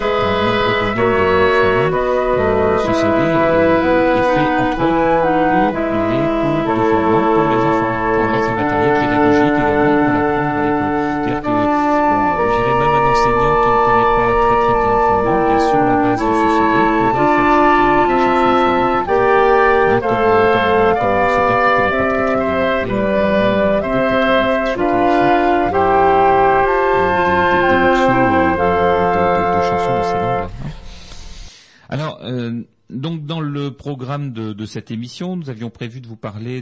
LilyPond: <<
  \new Staff \with { instrumentName = "flute" } { \time 4/4 \tempo 4 = 63 e''2 dis''4 e''4 | fis''4 gis''8 fis''8 e''4 cis''4~ | cis''4 fis''2. | a''4 ais''4 a''4 ais''8 a''8 |
g''4 a''2. | g''4 f''2 e''4 | d''4 e''4 f''4 g''4 | a''4 g''4 f''2 | }
  \new Staff \with { instrumentName = "oboe" } { \time 4/4 b'4 cis''4 b'2~ | b'2. a'4~ | a'1 | d''1~ |
d''4 cis''4 d''4 e''4 | d''4 c''4 d''4. c''8 | b'4 c''4 b'4 c''4~ | c''1 | }
  \new Staff \with { instrumentName = "clarinet" } { \time 4/4 gis'4 fis'2 e'4~ | e'8 dis'8 e'8 dis'8 e'2~ | e'4 d'2. | f'1 |
e'8 d'8 e'4 f'2 | g'4 a'4 g'2~ | g'2 f'4 g'4~ | g'8 f'4 e'8 a'2 | }
  \new Staff \with { instrumentName = "bassoon" } { \time 4/4 gis4 ais4 b8 a8 gis8 e8 | b4 e4 gis4 a4 | a,4 d2. | d'4 ais2.~ |
ais4 a4 d'4 c'4 | ais4 a4 b4 c'4 | g4 c'4 d'4 e'4 | f'4 c'4 f2 | }
>>